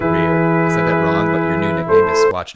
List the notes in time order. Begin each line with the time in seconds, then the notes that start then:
0.00 E3 E4 G#4 B4
1.86 A3 A4 C5